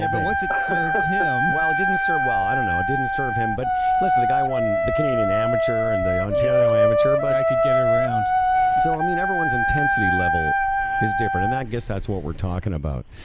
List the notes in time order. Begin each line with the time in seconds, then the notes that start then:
0.00 G5
3.60 F#5
4.48 E5
6.29 D5
7.18 E5
8.06 F#5
8.98 G5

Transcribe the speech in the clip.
yeah, day?" Yeah, but once it served him, well, it didn't serve well. I don't know. It didn't serve him. But listen, the guy won the Canadian Amateur and the Ontario yeah, Amateur. But I could get it around. So I mean, everyone's intensity level is different, and I guess that's what we're talking about.